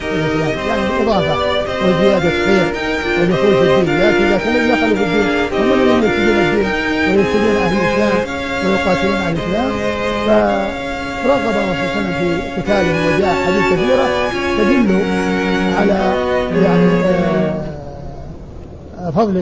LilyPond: <<
  \new Staff \with { instrumentName = "violin" } { \time 4/4 \tempo 4 = 109 dis''2 d''4 dis''4 | f''4 g''4 dis''4 f''4 | g''4 f''4 dis''4 f''4 | g''4 gis''2 f''4~ |
f''4 dis''2 f''4~ | f''2. fis''8 gis''8 | a''4 gis''2 fis''4~ | fis''4 dis''4 cis''2 | }
  \new Staff \with { instrumentName = "violin" } { \time 4/4 ais'4 c''4 d''4 c''4 | ais'2 c''4 ais'4~ | ais'4. gis'8 g'4 ais'4~ | ais'4 gis'4 c''4 cis''4~ |
cis''4 c''2 cis''4~ | cis''2. b'4 | cis''4 d''4 cis''4 ais'4~ | ais'4 fis'4 gis'4 fis'4 | }
  \new Staff \with { instrumentName = "viola" } { \time 4/4 g'1 | f'4 dis'8 f'8 g'4 f'4 | dis'4 d'4 dis'4 f'4 | dis'2 gis'2~ |
gis'1~ | gis'2. fis'4~ | fis'2 f'4 cis'4~ | cis'4 b2 ais4 | }
  \new Staff \with { instrumentName = "cello" } { \time 4/4 dis'4 c'4 b4 c'4 | d'4 dis'8 d'8 c'4 d'4 | dis'4 ais4 c'4 d'4 | dis'4 c'4 gis4 cis'4~ |
cis'4 gis2 cis'4~ | cis'2. d'4 | cis'4 b4 cis'4 fis4~ | fis4 b4 f4 fis4 | }
>>